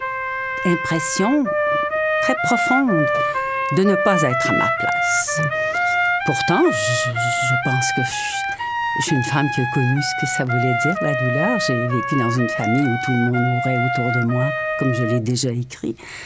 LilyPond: \new Staff \with { instrumentName = "trumpet" } { \time 4/4 \tempo 4 = 126 c''2. d''4 | dis''4 f''4 d''4 c''4 | d''4 e''4 f''4 d''8 dis''8 | f''4 g''4 dis''4 f''4 |
g''4 gis''8 g''8 ais''4 gis''4~ | gis''4 fis''4 f''4 dis''4~ | dis''4 cis''4 dis''8 f''8 fis''4 | f''2 dis''2 | }